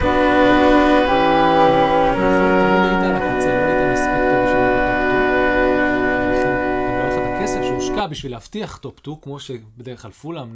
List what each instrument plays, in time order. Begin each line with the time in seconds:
0.00 bassoon B3, cello D4, flute F#4, oboe B4
1.05 bassoon E3, cello C#4, flute G4
2.13 bassoon F#3, flute F#4, oboe A#4
3.19 bassoon B2, cello D4, oboe B4